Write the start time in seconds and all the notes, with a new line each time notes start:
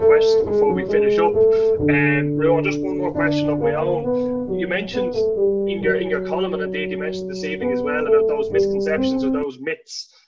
0.00 A3
0.45 G#3
0.68 F#3
0.87 G#3
1.34 A3
1.79 D3
3.14 D4
3.60 A#3
4.04 B3
4.48 F#3
4.94 B3
5.14 A3
5.36 G3
5.81 F#3
7.60 B3
8.05 A3
8.51 G3
8.96 C4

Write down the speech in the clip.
questions before we finish up. Um, Ruadhán, just one more question of my own. You mentioned in your in your column, and indeed you mentioned this evening as well about those misconceptions or those myths.